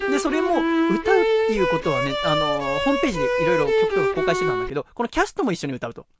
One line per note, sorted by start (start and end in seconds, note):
0.00 0.26 G4
0.30 0.53 F#4
0.53 1.03 E4
1.03 1.56 A4
1.56 1.82 B4
1.83 2.09 C#5
2.09 2.59 D5
2.59 3.11 C#5
3.14 3.65 B4
3.65 3.90 A4
3.90 4.15 G4
4.15 4.67 F#4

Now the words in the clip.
で、それも、歌うっていうことはね、あのーホームページでいろいろ曲とか公開してたんだけど、このキャストも一緒に歌うと。